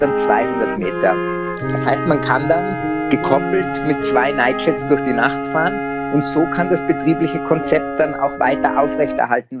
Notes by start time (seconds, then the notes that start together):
0.00 G#3 C4 D#4 G#4
0.38 G3 A#4
0.77 F3 F4 G#4 C5
1.56 C3 D#4 D#5
2.39 C#3 F5
2.80 D#3
3.20 F3 C#4
3.59 C#3
3.99 G#3 D#5
4.40 C4
4.77 C#3 C#4 F5
7.60 C#4
8.40 C4 D#4 D#5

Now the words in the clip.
dann 200 Meter. Das heißt, man kann dann gekoppelt mit zwei Nightjets durch die Nacht fahren und so kann das betriebliche Konzept dann auch weiter aufrechterhalten